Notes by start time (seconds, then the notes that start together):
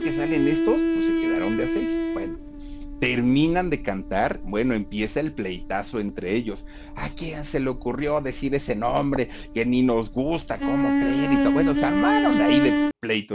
0.00 E4
2.35 D4
10.59 C#4
11.74 D4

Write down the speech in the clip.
que salen estos, pues se quedaron de a seis. Bueno, terminan de cantar, bueno, empieza el pleitazo entre ellos. ¿A quién se le ocurrió decir ese nombre que ni nos gusta, cómo crédito? Bueno, se armaron ahí de pleito